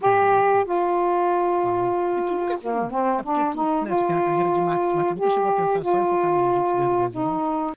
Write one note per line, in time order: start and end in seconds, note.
0.01 0.65 G4
0.65 2.58 F4
2.61 2.90 A#3
2.90 3.22 C4
3.23 3.54 D4
3.54 3.86 D#4
3.86 5.15 F4
5.16 5.80 G4
5.80 7.09 F4
7.11 7.74 D#4